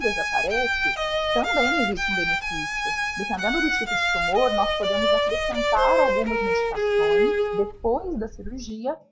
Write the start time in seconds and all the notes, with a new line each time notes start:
0.00 G#5
0.50 G5
0.96 D#5
1.43 F5
1.96 G5
2.41 G#5
3.38 F#5
3.86 F5
4.35 D#5
4.82 D5
5.29 D#5
5.54 D5
5.76 C5
6.26 A#4
6.74 G#4